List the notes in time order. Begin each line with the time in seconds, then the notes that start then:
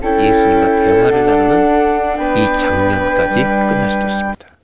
0.00 C#4 E4 A4 G5
1.08 D4 F#5
2.17 B3 B4 G5
3.28 G3